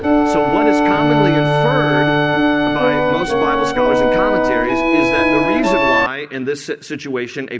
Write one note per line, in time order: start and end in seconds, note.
0.00 3.28 D4
0.00 0.93 D4
0.00 2.79 A4
0.00 4.68 F#5
0.93 2.33 D3
2.33 2.78 D4
2.78 3.25 B3
2.78 3.26 B4
3.27 3.74 A#3
3.27 3.75 C#4
3.27 3.74 C#5
3.74 4.68 B3
3.74 4.68 D#4
3.74 5.61 B4
4.68 5.15 E4
4.68 6.06 E4
4.68 5.62 G#5
5.16 5.60 D#4
5.60 6.06 C#4
5.60 6.06 C#5
5.60 6.06 A5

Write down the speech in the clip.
So what is commonly inferred by most Bible scholars and commentaries is that the reason why in this situation a